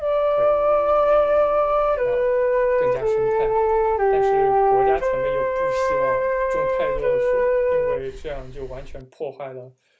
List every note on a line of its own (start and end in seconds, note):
0.00 1.97 D5
1.97 2.97 B4
3.00 3.98 A4
3.98 4.98 G4
5.00 7.00 C5
7.01 8.01 B4